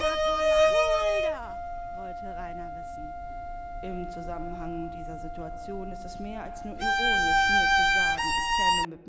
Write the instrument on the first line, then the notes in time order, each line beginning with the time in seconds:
violin
0.00 D#5
1.36 F5
6.80 G5
8.17 A#5